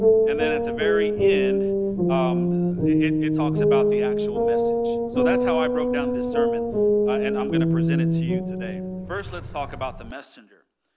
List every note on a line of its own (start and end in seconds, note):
0.00 0.38 A3
0.38 0.78 A#3
0.78 1.17 G#3
1.18 1.97 G3
1.97 2.76 F3
2.79 3.55 D#3
3.55 4.33 G#3
4.35 5.14 A#3
5.14 6.33 B3
6.33 6.72 A#3
6.72 7.49 G#3
7.49 8.28 E3
8.28 9.06 F#3